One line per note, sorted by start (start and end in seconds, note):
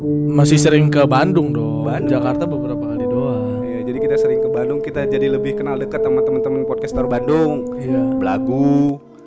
0.00 1.97 D3
2.01 2.96 D4
2.96 3.94 B3
3.94 4.93 A3
4.94 5.93 G#3
5.94 6.91 A3
6.91 7.86 B3
7.86 8.85 C4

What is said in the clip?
Masih sering ke Bandung dong. Bandung, Jakarta beberapa kali doang. Iya, jadi kita sering ke Bandung, kita jadi lebih kenal dekat sama teman-teman podcaster Bandung. Iya. Belagu,